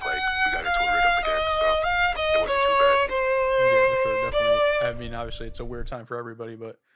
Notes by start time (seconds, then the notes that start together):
0.00 F#5
0.64 F5
1.22 D#5
1.83 F5
2.15 D#5
2.47 C#5
3.09 C5
4.32 D5